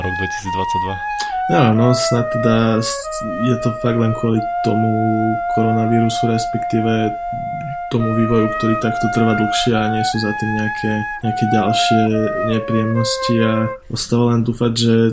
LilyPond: \new Staff \with { instrumentName = "flute" } { \time 4/4 \tempo 4 = 139 gis''4 ais''4 gis''4 fis''4 | e''4 dis''4 cis''4 dis''4~ | dis''2 f''2~ | f''1~ |
f''2~ f''8 dis''4.~ | dis''8 f''2 fis''4 gis''8~ | gis''2 fis''4 f''4 | dis''4 cis''4 c''2 | }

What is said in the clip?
rok 2022. Ja, no snad teda je to fakt len kvôli tomu koronavírusu, respektíve tomu vývoju, ktorý takto trvá dlhšie a nie sú za tým nejaké, nejaké ďalšie nepríjemnosti a ostáva len dúfať, že